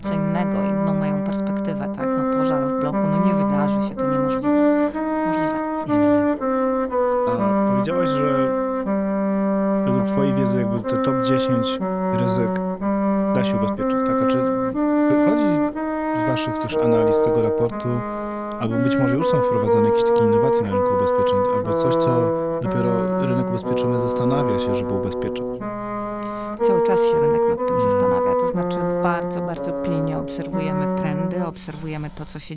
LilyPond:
\new Staff \with { instrumentName = "bassoon" } { \time 4/4 \tempo 4 = 61 g2 c'4 g4 | c'8 d'8 dis'4 d'8 c'8 b8 g8 | c'4 g2 c'4 | fis4 g4 c'4 d'4 |
dis'4 dis4 gis4 cis'8 b8 | ais4 b4 e4 fis4 | b,2 gis4 ais4 | b4 f4 cis4 fis4 | }